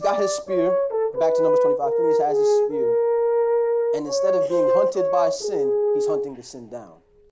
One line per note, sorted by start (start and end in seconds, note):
0.00 0.45 D5
0.47 0.90 C#5
0.90 1.13 A4
1.14 1.81 B4
1.82 2.27 A#4
2.27 2.69 G#4
2.69 4.04 A#4
4.04 4.49 C#5
4.49 4.94 C5
4.94 5.39 C#5
5.40 6.30 G#4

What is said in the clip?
got his spear. Back to Numbers 25. Phinehas has his spear. And instead of being hunted by sin, he's hunting the sin down.